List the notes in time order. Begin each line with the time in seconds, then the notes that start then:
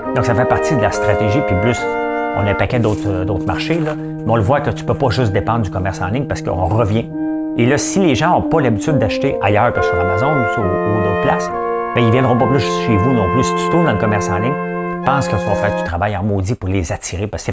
0.00 C4 D#4 G4 D#5
0.46 A#3
0.90 G#3 C5 F5
1.76 A#3 D4 A#4
2.66 D#3 D#4 G5
7.10 D#4
8.40 D4
8.86 C4 C5
9.28 A#3
9.72 A3 F4 F5
10.59 F3 A4 D#5
11.49 A#3 A#4 C#5
12.37 F3 A4 C5
15.02 C5 G#5
15.45 D#4